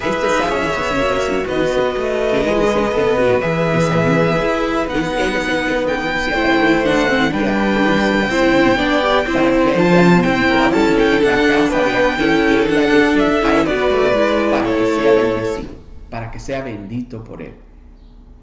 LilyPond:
<<
  \new Staff \with { instrumentName = "violin" } { \time 4/4 \tempo 4 = 123 e''2. dis''4~ | dis''2. e''4~ | e''2 fis''2 | g''2 fis''4 g''4~ |
g''1 | a''4 g''4 a''8 g''8 fis''4 | g''2 fis''4 e''4 | d''2 cis''2 | }
  \new Staff \with { instrumentName = "violin" } { \time 4/4 b'4 cis''2 b'4~ | b'1~ | b'1~ | b'4 c''2 b'4~ |
b'4 c''4 d''4 c''4~ | c''4. ais'8 a'2 | b'4 a'2. | b'2 a'2 | }
  \new Staff \with { instrumentName = "viola" } { \time 4/4 gis'2 fis'2~ | fis'4 gis'4 a'8 fis'8 gis'4~ | gis'2 dis'2~ | dis'4 e'4 d'8 c'8 d'4~ |
d'4 e'4 d'8 g'8 e'4 | f'4 e'2 d'4~ | d'4 e'4 d'4. e'8 | fis'4 e'2. | }
  \new Staff \with { instrumentName = "cello" } { \time 4/4 e'8 dis'8 cis'8 b8 ais4 b4 | a4 gis4 b4 e4~ | e4 e'4 b2~ | b4 a2 g4~ |
g4 c'4 b4 c'4 | f4 c'4 cis'4 d'4 | b4 cis'4 d'4. cis'8 | b8 a8 gis4 a2 | }
>>